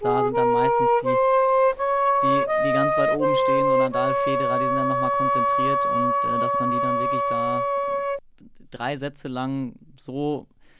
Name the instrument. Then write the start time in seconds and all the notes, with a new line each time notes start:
saxophone
0.00 G#4
0.31 A#4
1.03 C5
1.76 C#5
2.46 D#5
3.18 C5
3.90 C#5